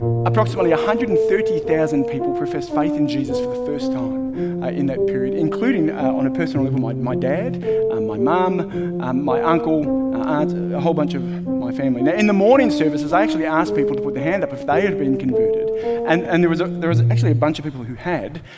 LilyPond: \new Staff \with { instrumentName = "tuba" } { \time 4/4 \tempo 4 = 110 ais,4 ais4 a4 ais4 | f'4 d'4 b4 c'4 | f4 g2 c'4 | c4 f4 a4 g4 |
f4 ais4 c'4 f4~ | f4 c'4 f'4 d'4 | dis'4 gis4 cis'4 g4 | a4 ais4 f4 ais,4 | }